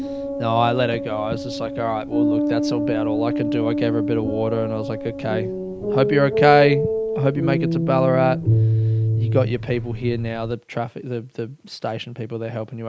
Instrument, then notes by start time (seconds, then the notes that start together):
tuba
0.00 C#4
2.10 D4
4.23 C#4
5.27 F#3
5.81 G#3
6.30 A3
7.36 E3
8.45 A2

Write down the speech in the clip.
No, I let her go. I was just like, all right, well, look, that's about all I can do. I gave her a bit of water and I was like, okay, hope you're okay. I hope you make it to Ballarat you got your people here now, the traffic, the the station people, they're helping you